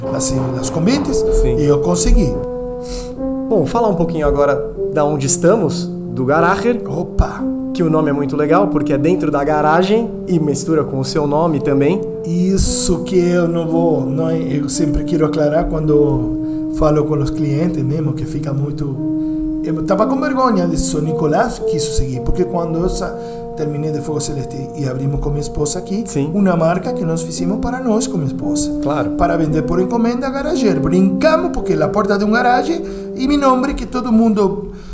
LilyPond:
\new Staff \with { instrumentName = "tuba" } { \time 4/4 \tempo 4 = 57 c'4 a4 b4 c'8 b8 | a8 g8 f4 g4 c'4 | d'4 g2 a4 | b4 c'4 d'4 dis'4~ |
dis'4 dis4 dis'4 c'4 | ais8 a8 ais2.~ | ais4. b8 c'4 d'4 | b4 c'4 g2 | }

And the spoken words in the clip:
las, las convites Sim. e eu consegui. Bom, falar um pouquinho agora da onde estamos, do Garacher, Opa! que o nome é muito legal porque é dentro da garagem e mistura com o seu nome também. Isso que eu não vou, não, eu sempre quero aclarar quando falo com os clientes mesmo, que fica muito... Eu estava com vergonha disso, o Nicolás quis seguir, porque quando eu terminei de Fogo Celeste e abrimos com minha esposa aqui, Sim. uma marca que nós fizemos para nós com minha esposa. Claro. Para vender por encomenda garageiro. Brincamos porque a porta de um garagem e meu nome que todo mundo